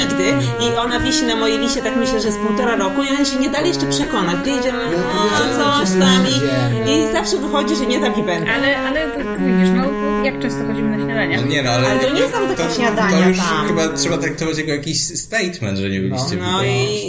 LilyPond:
\new Staff \with { instrumentName = "cello" } { \time 4/4 \tempo 4 = 134 cis'4 ais4 dis'4 cis'4 | c'4 gis4 cis'2 | cis4 dis'8 cis'8 b8 ais8 b8 gis8 | cis'4 fis4 cis'4 a4 |
gis2. cis'8 c'8 | ais8 gis8 fis4 gis4 cis4~ | cis2 c'4 cis'8 c'8 | ais8 gis8 fis4 gis4 cis4 | }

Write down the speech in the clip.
nigdy. I ona wisi na mojej liście, tak myślę, że z półtora roku i oni się nie dali jeszcze przekonać. Gdzie idziemy? No, A, coś tam i, i zawsze wychodzi, że nie ta Wibenda. Ale, ale to, to widzisz, no jak często chodzimy na śniadania? No nie no, ale, Ale to nie jakby są tylko to, śniadania To już tam. chyba trzeba traktować jako jakiś statement, że nie byliście w No Wibendzie.